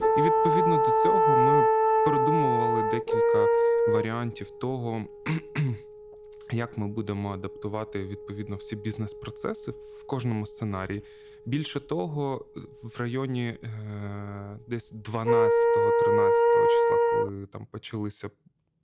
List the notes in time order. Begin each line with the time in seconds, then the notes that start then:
0.00 A4
3.07 A#4
4.08 G#4
15.25 A#4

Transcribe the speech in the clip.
І відповідно до цього ми продумували декілька варіантів того, як ми будемо адаптувати відповідно всі бізнес-процеси в кожному сценарії. Більше того, в районі е, десь 12-13 числа, коли там почалися